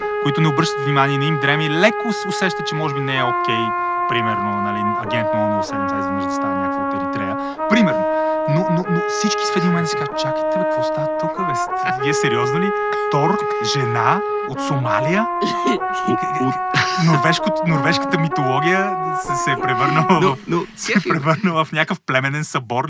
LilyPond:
\new Staff \with { instrumentName = "trombone" } { \time 4/4 \tempo 4 = 95 gis'1~ | gis'4 f'2. | dis'4 cis'2. | dis'2 gis'2 |
dis'2 f'8 fis'8 gis'4~ | gis'2. cis'8 dis'8 | f'4 fis'2 f'8 dis'8 | cis'4 fis'4. f'8 fis'4 | }